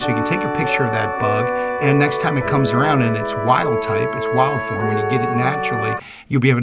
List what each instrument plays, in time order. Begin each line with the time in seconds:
0.00 tuba D4, trombone F#4, horn A4, trumpet D5
0.61 tuba C#4
1.18 tuba B3, horn B4
1.79 tuba A3
2.41 tuba G#3, trombone E4
3.60 tuba A3, horn A4, trumpet C#5
4.79 tuba G#3, trombone F#4
5.38 tuba F#3, trumpet D5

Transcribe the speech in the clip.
So you can take a picture of that bug, and next time it comes around and it's wild type, it's wild form, when you get it naturally, you'll be able